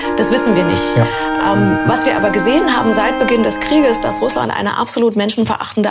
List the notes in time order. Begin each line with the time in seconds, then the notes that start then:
0.00 D4 F4 A#4 G#5
1.10 D#4 G5
2.22 C4 C5
3.34 G#3 G#5